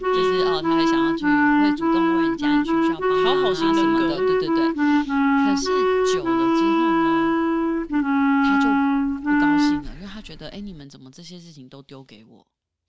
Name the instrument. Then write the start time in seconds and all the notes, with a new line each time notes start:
clarinet
0.00 F#4
0.60 E4
1.19 D4
1.77 E4
2.38 D4
2.64 E4
2.98 F#4
3.56 E4
4.14 F#4
4.43 E4
4.74 D4
5.05 C#4
5.62 F#4
6.22 E4
7.89 D4
8.01 C#4
9.22 D4